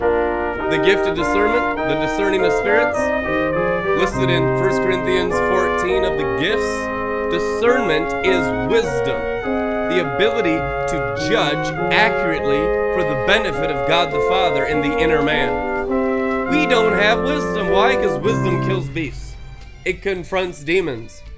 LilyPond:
<<
  \new Staff \with { instrumentName = "trumpet" } { \time 4/4 \tempo 4 = 102 ais'2 f''4 g''4 | f''4 dis''4 d''4 c''4~ | c''4 d''4 dis''2~ | dis''4 f''4. fis''16 gis''16 fis''4~ |
fis''4 f''2 fis''4 | f''4 dis''2 f''4~ | f''2. e''4 | f''4 d''2 c''4 | }
  \new Staff \with { instrumentName = "horn" } { \time 4/4 f'4 g'4 ais'2 | c''8 d''4 c''4 b'8 g'4~ | g'8 gis'4. g'4 gis'4~ | gis'2. cis''4 |
dis''4 cis''2~ cis''8 c''8 | cis''4 c''2 cis''4 | c''4 ais'4 gis'8 g'4. | a'2 g'8 f'8 e'4 | }
  \new Staff \with { instrumentName = "trombone" } { \time 4/4 d'4 dis'4 f'4 dis'4~ | dis'8 d'8 dis'8 g'8 gis'8 g'16 f'16 dis'4~ | dis'4 f'4 dis'8 cis'8 c'4~ | c'4 cis'4 dis'4 ais'4 |
gis'2. fis'4 | gis'1 | f'8 dis'8 cis'4 d'4 c'4~ | c'2 b4 g4 | }
  \new Staff \with { instrumentName = "tuba" } { \time 4/4 ais4 dis'4 d'4 dis'4 | a8 b8 c'8 dis8 f8 g8 c4 | c'4 b4 ais4 gis4~ | gis4 cis'4 c'4 ais4 |
c'4 cis'4 cis4 dis4 | f8 fis8 gis2 cis'4 | a4 ais4 b4 c'4 | f2 g4 c4 | }
>>